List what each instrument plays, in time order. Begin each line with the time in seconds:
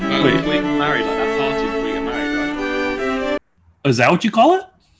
0.00 cello G3, viola C#4, violin E4 E5
0.24 cello E3
0.42 cello F#3, viola D4, violin A4 D5
0.63 cello D3, violin E5
0.86 cello A3, viola C#4
2.11 viola D4, cello D4, violin F#5
2.55 cello B3, violin G4 G5
2.98 cello C4, viola C4, violin E5
3.19 viola D4, violin D5